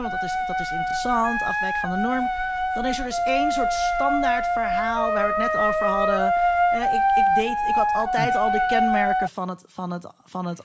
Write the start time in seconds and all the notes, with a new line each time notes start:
0.01 F#5
1.23 G#5
1.84 F#5
3.09 F5
4.95 D#5
6.18 F5
6.80 G5
7.43 G#5
8.04 F#5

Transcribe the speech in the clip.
Want dat is, dat is interessant, afwijken van de norm. Dan is er dus één soort standaard verhaal waar we het net over hadden. Ik, ik, deed, ik had altijd al de kenmerken van het, van het, van het,